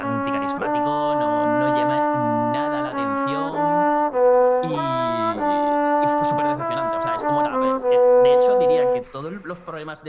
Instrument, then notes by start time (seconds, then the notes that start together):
trombone
0.00 C#4
0.62 D4
2.91 C#4
3.53 D4
4.11 B3
4.75 E4
5.36 D4
6.58 E4
7.20 D4
7.50 C4
7.80 B3